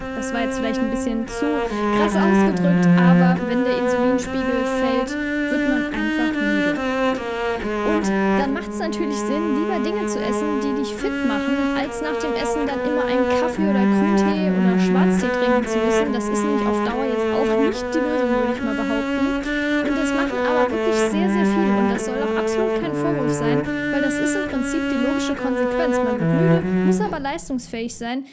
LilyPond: \new Staff \with { instrumentName = "cello" } { \time 4/4 \tempo 4 = 71 c'4. ais8 gis8 g8 f4 | b4 c'4 d'4 dis'8 d'8 | c'8 ais8 gis8 g8 gis2~ | gis4 cis'4 ais4 b4 |
g4 fis4 b8 a8 gis4 | a4 b4 cis'4 d'8 cis'8 | b8 a8 g4 a4 d4 | d'4 cis'4 b4 e8 fis8 | }